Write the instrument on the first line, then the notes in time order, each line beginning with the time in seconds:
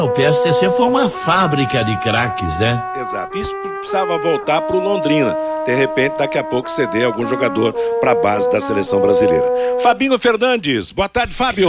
trombone
0.00 B3
1.12 F#4
3.30 G4
3.87 G#4
4.43 D#4
6.63 E4
7.21 C#4
7.72 A#3
8.31 B3
8.58 C#4
8.85 B3